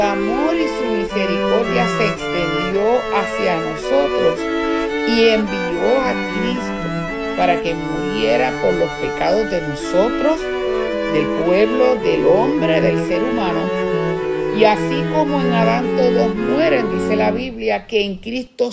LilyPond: <<
  \new Staff \with { instrumentName = "violin" } { \time 4/4 \tempo 4 = 110 c''2 d''4 e''4 | f''4 e''2 d''4 | e''4 fis''4 g''8 fis''4. | e''2 fis''2~ |
fis''2 e''4 d''4~ | d''4 cis''4 b'2 | cis''2 b'2 | cis''4 a'4 gis'8 fis'4. | }
  \new Staff \with { instrumentName = "violin" } { \time 4/4 g'4 a'4 b'4 cis''4 | d''4 cis''2 b'4 | a'2 b'2~ | b'4 a'2.~ |
a'2. b'4~ | b'4 a'2 gis'4 | a'2. gis'4~ | gis'4. fis'8 f'4 cis'4 | }
  \new Staff \with { instrumentName = "viola" } { \time 4/4 e'4. f'8 g'2 | a'2. fis'4 | e'4 d'2.~ | d'4 cis'4 d'2~ |
d'2 e'4 fis'4 | e'2 fis'4 e'4~ | e'4 fis'2 e'8 dis'8 | cis'2 b8 a4. | }
  \new Staff \with { instrumentName = "cello" } { \time 4/4 c'8 b8 a4 g4 f8 e8 | d4 a2 b4 | cis'4 d'8 cis'8 b8 a8 g8 fis8 | g8 e8 a4 d2~ |
d4 d'4 cis'4 b8 a8 | gis4 a4 d4 e4 | a8 gis8 fis8 e8 dis4 e4 | f4 fis4 cis4 fis,4 | }
>>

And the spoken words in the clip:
amor y su misericordia se extendió hacia nosotros y envió a Cristo para que muriera por los pecados de nosotros, del pueblo, del hombre, del ser humano, y así como en Adán todos mueren, dice la Biblia, que en Cristo